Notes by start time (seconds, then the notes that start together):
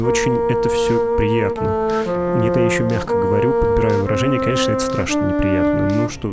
0.02 A#3
1.55 A3
2.04 F3
3.06 A#3
4.04 C4
5.08 D4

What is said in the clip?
очень это все приятно. Это я еще мягко говорю, подбираю выражение, конечно, это страшно неприятно. Ну что,